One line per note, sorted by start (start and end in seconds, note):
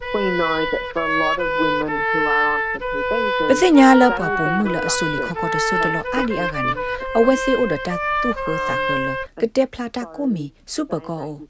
0.01 0.94 B4
0.95 1.38 C#5
1.38 1.85 B4
1.86 2.79 A4
2.80 3.73 B4
3.73 4.19 A#4
4.20 4.64 F#4
4.64 5.34 B4
5.34 6.04 A4
6.04 6.27 B4
6.29 6.52 C5
6.53 6.75 D5
6.75 6.98 B4
6.98 7.89 C5
7.89 8.35 D5
8.35 9.27 C5